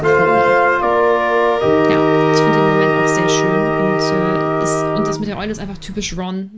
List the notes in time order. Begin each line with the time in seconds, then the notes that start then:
0.00 A3 F4 C5 F5
0.81 A#3 A#4 D5
1.59 D#3 G4 D#5